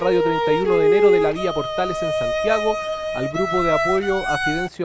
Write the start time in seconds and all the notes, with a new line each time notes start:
0.00 A#4
0.65 G#4
1.35 D#5
3.34 E5
4.02 F#5